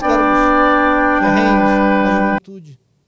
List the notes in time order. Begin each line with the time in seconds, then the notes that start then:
0.00 B3 D4 D5 G5
1.20 G3 B4